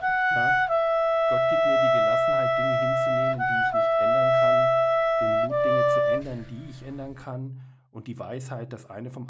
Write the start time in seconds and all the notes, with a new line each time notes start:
0.00 F#5
0.68 E5
3.37 F#5
3.72 E5
5.49 D5